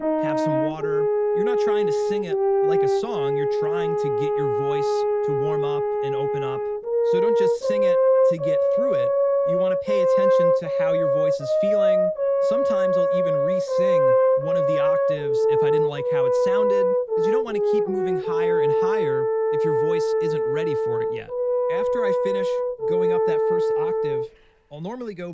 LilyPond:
\new Staff \with { instrumentName = "horn" } { \time 4/4 \tempo 4 = 79 dis'4 gis'2 g'4 | gis'1~ | gis'4 ais'4 c''4 cis''4~ | cis''4 c''4 cis''4 dis''4 |
cis''2 c''4 cis''4 | a'4 b'4. a'8 gis'8 fis'8 | a'1 | b'2 a'2 | }